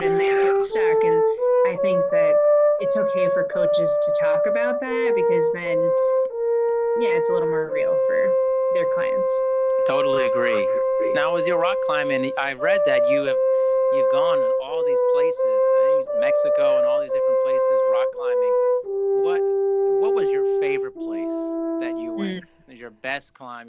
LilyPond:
\new Staff \with { instrumentName = "horn" } { \time 4/4 \tempo 4 = 86 g'4 a'4 b'8 cis''8 d''4 | cis''4 d''2 ais'4 | c''4 ais'2 c''4~ | c''1~ |
c''2 d''4 c''4~ | c''4 b'4 c''4 d''4~ | d''8 c''4. b'4 g'4~ | g'2 e'2 | }